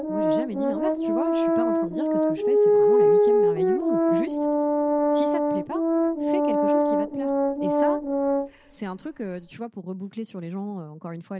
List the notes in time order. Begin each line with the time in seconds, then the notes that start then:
0.00 D#4
0.52 C#4
0.72 D#4
0.95 E4
1.91 D#4
2.37 G#4
3.55 F#4
3.78 E4
4.26 D4
5.69 E4
6.15 D4
7.11 C#4
7.55 D4
8.01 C#4